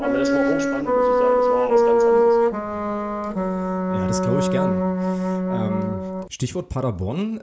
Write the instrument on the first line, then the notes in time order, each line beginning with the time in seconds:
bassoon
0.00 C#4
0.85 B3
1.68 A#3
2.51 G#3
3.34 F#3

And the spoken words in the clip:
Aber das war hochspannend, muss ich sagen. Das war was ganz anderes. Mhm. Ja, das glaube ich gern. Ähm, Stichwort Paderborn.